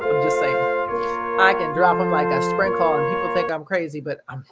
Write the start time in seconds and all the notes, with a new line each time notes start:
0.00 A3 F4 C5 F5
0.87 A#3 A#4 C#5
1.73 F3 A4 C5
2.63 A#3 A#4 C#5